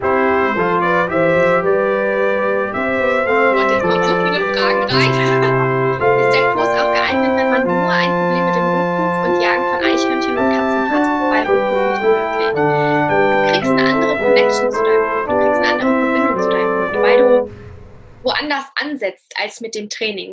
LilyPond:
<<
  \new Staff \with { instrumentName = "trumpet" } { \time 4/4 \tempo 4 = 110 c''4. d''8 e''4 d''4~ | d''4 e''4 f''8 e''8 d''4~ | d''4 c''2 f''4 | g''2 a''2~ |
a''2 g''4 a''4~ | a''4 g''2 fis''4 | g''4 e''2 c''4 | d''4 e''4 d''2 | }
  \new Staff \with { instrumentName = "horn" } { \time 4/4 g'4 a'8 b'8 c''4 b'4~ | b'4 c''2. | b'4 g'2 c''4 | d''4 c''2.~ |
c''2. e''4 | d''8 c''8 b'4 a'2 | b'4 g'8 a'8 b'4 a'4 | g'8 f'8 e'4 a'4 b'4 | }
  \new Staff \with { instrumentName = "trombone" } { \time 4/4 e'4 f'4 g'2~ | g'2 c'4 a'4 | g'8 f'8 e'2 f'4~ | f'4 e'4 f'2~ |
f'2 g'2 | fis'4 g'8 fis'8 e'4 d'4~ | d'4 c'4 b4 e'4 | d'4 c'2 b4 | }
  \new Staff \with { instrumentName = "tuba" } { \time 4/4 c'4 f4 e8 f8 g4~ | g4 c'8 b8 a8 g8 f4 | g4 c2 a4 | ais4 c'4 f2~ |
f4 f'4 e'4 c'4 | d'4 g4 a4 d4 | g4 c'4 gis4 a4 | b4 c'4 fis4 gis4 | }
>>